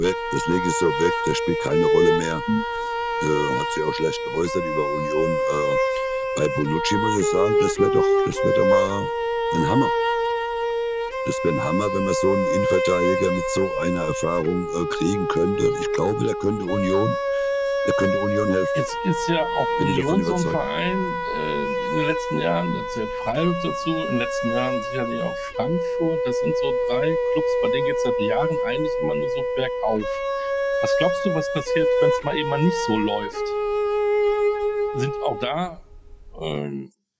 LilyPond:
\new Staff \with { instrumentName = "violin" } { \time 4/4 \tempo 4 = 54 ais'4. a'8 ais'2 | c''2 ais'8 gis'8 g'8 c''8 | ais'2 c''2~ | c''4 gis'2 cis''4~ |
cis''4 ais'4 b'2~ | b'4 cis''2 b'4~ | b'2. cis''4~ | cis''8 b'8 ais'4 gis'2 | }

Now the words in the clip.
weg, das lege ich so weg, der spielt keine Rolle mehr. Mhm. Äh, hat sich auch schlecht geäußert über Union. Äh, bei Bonucci muss ich sagen, das wäre doch, das wäre doch mal ein Hammer. Das wäre ein Hammer, wenn man so einen Innenverteidiger mit so einer Erfahrung äh, kriegen könnte. Ich glaube, da könnte Union, da könnte Union helfen. Jetzt ist ja auch Bin Union so ein. Verein äh, in den letzten Jahren, da zählt Freiburg dazu, in den letzten Jahren sicherlich auch Frankfurt. Das sind so drei Clubs, bei denen geht es seit Jahren eigentlich immer nur so bergauf. Was glaubst du, was passiert, wenn es mal eben mal nicht so läuft? Sind auch da ähm,